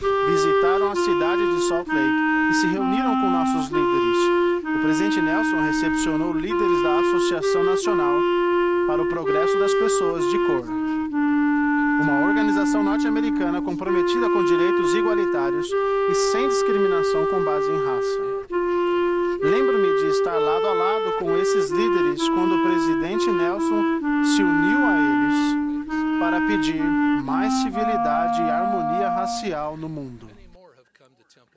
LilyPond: \new Staff \with { instrumentName = "clarinet" } { \time 4/4 \tempo 4 = 65 g'4 f'4 dis'4 c'4 | f'4 dis'2 f'4 | g'8 f'4. g'4 f'8 dis'8 | d'2. f'4~ |
f'4 g'2. | f'4 g'4 a'4 g'8 f'8 | e'4 f'8 e'8 d'2 | dis'4 d'8 c'8 ais2 | }